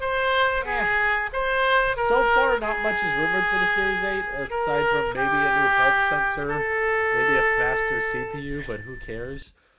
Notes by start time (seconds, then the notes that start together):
0.00 C5
0.65 G#4
1.32 C5
1.96 A#4
2.61 G#4
4.50 A#4
5.16 G4
6.48 A4